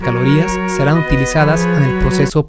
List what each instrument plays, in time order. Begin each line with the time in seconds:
0.00 cello F#3, viola F#4, flute A#4, trumpet C#5
0.91 cello B3, flute B4, trumpet D#5
1.38 cello F3, viola G#4, trumpet C#5
1.84 cello F#3, viola F#4